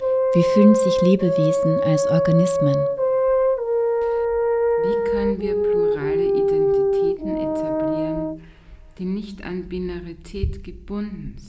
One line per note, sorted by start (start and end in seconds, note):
0.00 1.18 C5
1.18 2.97 C#5
2.97 3.57 C5
3.57 5.37 A#4
5.38 5.98 G#4
5.99 7.18 G4
7.18 8.38 D#4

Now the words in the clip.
Wie fühlen sich Lebewesen als Organismen? Wie können wir plurale Identitäten etablieren, die nicht an Binarität gebunden